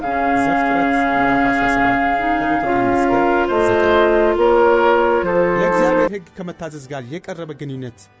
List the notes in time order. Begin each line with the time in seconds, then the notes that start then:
0.00 C#3 C#4 G#4 F5
2.18 D#4
2.61 C#4 F4
3.08 A#4
3.47 A3 C5 D#5
4.36 A#3 A#4 C#5
5.22 F3 A4 C5
5.69 D#4